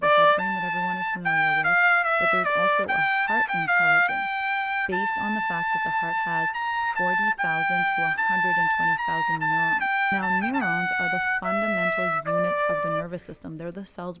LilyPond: \new Staff \with { instrumentName = "trumpet" } { \time 4/4 \tempo 4 = 147 d''4 a''2 g''4 | f''4 e''4 d''4 g''4 | a''8 g''8 f''4 g''2 | a''1 |
ais''4 a''4 g''2 | a''2 ais''4 a''4 | g''4 a''8 g''16 a''16 fis''2 | e''2 d''2 | }